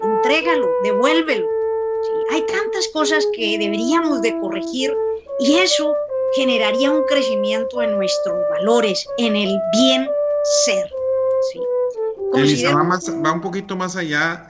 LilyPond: \new Staff \with { instrumentName = "horn" } { \time 4/4 \tempo 4 = 143 a'4 b'2 a'4~ | a'2. gis'4 | e'2.~ e'8 a'8~ | a'8 cis''4 d''4 c''4.~ |
c''2~ c''8 d''4.~ | d''4. cis''8 d''8 e''4. | d''2 c''4. b'8~ | b'8 a'8 g'4 f'4 e'4 | }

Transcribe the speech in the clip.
entrégalo, devuélvelo. ¿sí? Hay tantas cosas que deberíamos de corregir y eso generaría un crecimiento en nuestros valores, en el bien ser. ¿sí? Elisa, va, va, un poquito más allá.